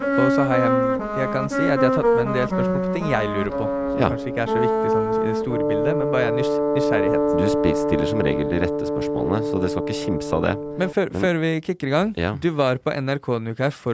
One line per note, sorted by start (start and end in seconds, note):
0.00 0.49 C#4
0.49 0.98 C4
0.98 1.47 G#3
1.50 1.74 C#4
1.74 1.99 C4
2.01 2.24 A#3
2.24 2.48 G#3
2.49 2.99 F#3
2.99 3.47 G#3
3.47 4.44 C#3
4.44 5.43 A3
5.48 10.93 D3